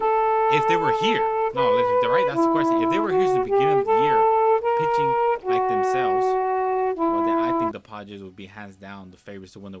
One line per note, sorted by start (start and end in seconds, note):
0.00 1.52 A4
1.55 2.31 B4
2.31 3.07 E4
3.07 3.45 F#4
3.46 3.84 G4
3.84 4.60 A4
4.61 5.38 A#4
5.42 6.94 F#4
6.94 7.71 E4